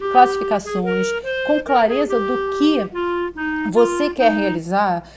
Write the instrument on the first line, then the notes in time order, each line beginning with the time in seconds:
clarinet
0.00 G4
0.64 G#4
0.83 A#4
1.23 C5
1.66 A#4
1.87 G#4
2.07 G4
2.91 F4
3.33 D#4
3.73 F4
4.16 D#4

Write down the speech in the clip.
classificações, com clareza do que você quer realizar,